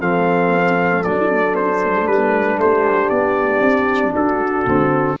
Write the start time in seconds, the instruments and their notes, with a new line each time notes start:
0.00 tuba F3, trombone C4, horn A4, trumpet F5
1.03 tuba F#3, trombone D4, trumpet D5
1.55 trumpet C5
2.06 tuba G3, trumpet B4
2.57 tuba A3, horn G4, trumpet C5
3.09 tuba B3, trumpet D5
3.60 tuba C4
4.13 tuba D4, horn F#4, trumpet A4
4.65 tuba D3, trombone C4